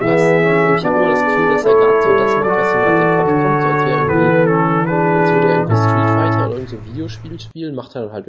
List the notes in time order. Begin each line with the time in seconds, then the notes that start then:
0.00 E3 B3 G#4 E5
0.43 C#4
0.82 B3 D4 F#4 D5
1.23 G#4
1.61 A3 E4 A4 C#5
2.04 G3
2.43 F#3 F#4 D5
2.85 E3
3.24 D3 C#5
4.07 E3 B3 B4
4.46 C#4 A4
4.85 D4 G#4 B4
5.66 A2 C#4 E4 A4